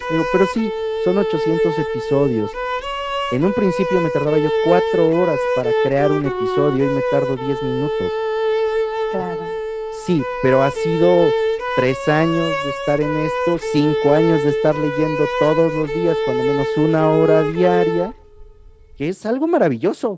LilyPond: \new Staff \with { instrumentName = "violin" } { \time 4/4 \tempo 4 = 106 b'4 a'2.~ | a'8 b'8 cis''4 b'4. a'8~ | a'4 b'4 a'8 g'8 fis'4 | b'4 a'2.~ |
a'2 b'4 a'4~ | a'8 b'8 cis''2 b'4 | a'2 b'2 | a'2 gis'4 a'4 | }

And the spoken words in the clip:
Digo, pero sí, son 800 episodios. En un principio me tardaba yo cuatro horas para crear un episodio y me tardo diez minutos. Claro. Sí, pero ha sido tres años de estar en esto, cinco años de estar leyendo todos los días, cuando menos una hora diaria, que es algo maravilloso.